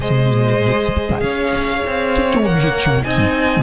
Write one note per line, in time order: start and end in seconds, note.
0.00 1.20 G#3
0.00 2.40 G#4
0.00 1.22 C5
0.00 1.19 D#5
1.19 1.81 C#4
1.19 3.05 C#5
1.19 2.40 F5
1.86 2.42 C4
2.41 3.03 A#3
2.41 3.02 A#4
2.41 3.03 F#5
3.02 3.62 C4
3.02 3.62 D#4
3.02 3.62 D#5
3.02 3.62 G#5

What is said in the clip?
cima dos nervos occipitais. O que, que é o objetivo aqui? O